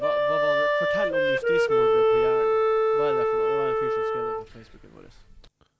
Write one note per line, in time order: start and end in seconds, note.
0.00 1.11 D5
1.11 1.39 C5
1.42 1.68 A#4
1.68 4.46 A4